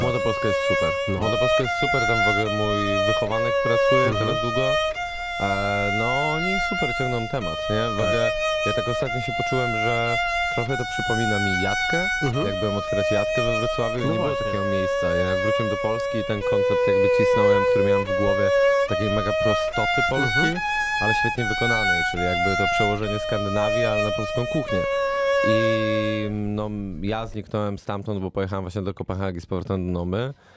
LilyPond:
\new Staff \with { instrumentName = "violin" } { \time 4/4 \tempo 4 = 73 cis''4. dis''8 f''4 dis''4 | cis''4 dis''4 f''2~ | f''4 dis''2 f''4~ | f''4 fis''2 dis''4~ |
dis''4 cis''2. | b'2 cis''4 dis''4 | f''8 fis''8 gis''4 fis''4 f''4 | dis''2 cis''2 | }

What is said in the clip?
Młoda Polska jest super. No. Młoda Polska jest super, tam w ogóle mój wychowanek pracuje Mhm. teraz długo. E, no, oni super ciągną temat, nie? W Tak. ogóle ja tak ostatnio się poczułem, że trochę to przypomina mi Jatkę, Mhm. jak byłem otwierać Jatkę we Wrocławiu i No nie było właśnie. takiego miejsca. Ja wróciłem do Polski i ten koncept jakby cisnąłem, który miałem w głowie, takiej mega prostoty polskiej, Mhm. ale świetnie wykonanej, czyli jakby to przełożenie Skandynawii, ale na polską kuchnię. I no, ja zniknąłem stamtąd, bo pojechałem właśnie do Kopenhagi z powrotem do Nomy.